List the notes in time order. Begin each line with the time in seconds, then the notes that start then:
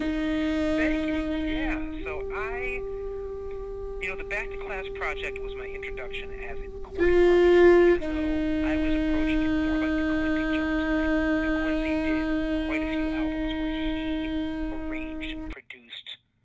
0.00 D#4
1.99 G4
6.99 F4
8.00 D#4